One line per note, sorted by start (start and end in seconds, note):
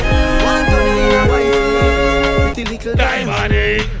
0.00 0.66 C4
0.00 0.67 D#4
0.00 0.63 D#5
0.00 0.97 G#5
0.65 1.28 G#3
0.65 2.54 G#4
0.65 1.28 C5
0.97 1.28 F#5
1.28 2.54 C#4
1.28 2.54 C#5
1.28 2.54 F5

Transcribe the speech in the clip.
Want on you in a wifey. Pretty little diamond.